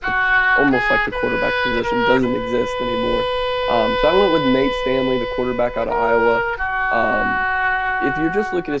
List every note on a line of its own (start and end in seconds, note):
0.02 0.71 F#4
0.71 1.08 G#4
1.11 1.83 B4
1.83 2.19 A#4
2.22 5.87 B4
5.89 6.57 A#4
6.57 8.77 F#4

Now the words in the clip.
it's almost like the quarterback position doesn't exist anymore. Um, so I went with Nate Stanley, the quarterback out of Iowa. Um, if you're just looking at